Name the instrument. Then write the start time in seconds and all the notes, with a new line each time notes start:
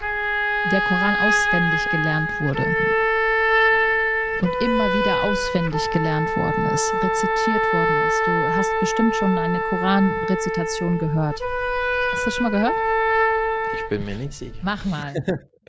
oboe
0.00 G#4
2.53 A4
4.44 B4
5.72 A4
11.40 B4
12.65 A4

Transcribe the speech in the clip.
der Koran auswendig gelernt wurde und immer wieder auswendig gelernt worden ist, rezitiert worden ist. Du hast bestimmt schon eine Koranrezitation gehört. Hast du das schon mal gehört? Ich bin mir nicht sicher. Mach mal.